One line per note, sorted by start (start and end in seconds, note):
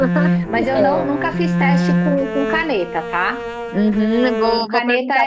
0.00 0.44 F3
0.45 0.64 A2
0.64 0.86 A#2
0.88 1.31 C3
1.33 2.18 F3
2.18 2.61 A3
2.61 3.92 A#3
3.94 4.60 A3